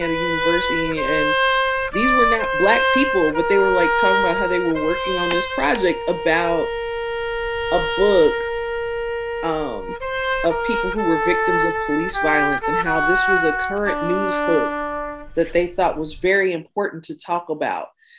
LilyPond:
\new Staff \with { instrumentName = "oboe" } { \time 4/4 \tempo 4 = 126 b'2 c''2 | d''4 c''2 ais'4~ | ais'2 c''2 | ais'1~ |
ais'1~ | ais'4 c''4 ais'4 a'4~ | a'4. g'4 a'8 fis'4~ | fis'4 d'2. | }